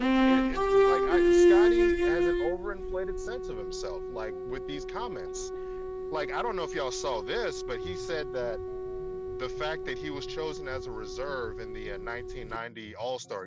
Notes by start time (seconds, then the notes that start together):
0.00 C4
0.55 G4
1.09 F4
2.73 F#4